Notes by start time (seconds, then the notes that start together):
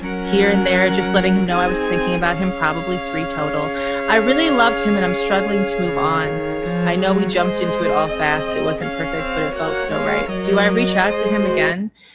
0.00 F#3 C#4 A#4 F#5
1.47 C4 D#4 G#4 G#5
2.21 C#4 G#4 C#5 F5
5.86 C#3
6.25 D#3
6.64 F3
6.96 F#3
7.34 G#3 C5 D#5
8.06 C4 D#5
8.80 C#4 C#5 F5
9.16 C4
9.52 A#3 F#4 F#5
9.87 G#3 G#4 F5
10.25 F#3 A#4 D#5
10.99 G#3 G#4 C5
11.38 F#4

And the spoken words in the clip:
here and there, just letting him know I was thinking about him, probably three total. I really loved him and I'm struggling to move on. I know we jumped into it all fast. It wasn't perfect, but it felt so right. Do I reach out to him again?